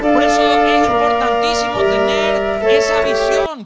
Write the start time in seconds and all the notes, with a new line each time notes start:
0.00 D4 A4 D5 F5
0.87 A#3 A#4
1.75 G3 E5
2.61 A3 A4 C#5
3.05 G4